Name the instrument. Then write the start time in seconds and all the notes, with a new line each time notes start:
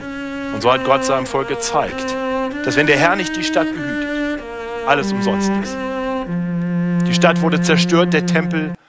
cello
0.00 C#4
0.64 C4
1.25 A#3
1.90 C4
2.51 D4
3.12 D#4
3.76 D4
4.38 A#3
5.00 G3
5.64 C4
6.26 F3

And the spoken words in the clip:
Und so hat Gott seinem Volk gezeigt, dass wenn der Herr nicht die Stadt behütet, alles umsonst ist. Die Stadt wurde zerstört, der Tempel